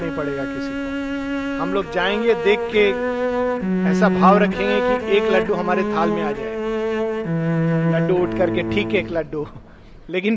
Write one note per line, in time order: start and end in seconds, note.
0.00 1.82 C#4
1.82 2.73 A#3
2.74 3.60 B3
3.60 4.51 F#3
4.55 5.00 B3
5.00 5.45 A3
5.46 6.35 G#3
6.35 7.24 A3
7.24 8.15 E3
8.19 9.10 A2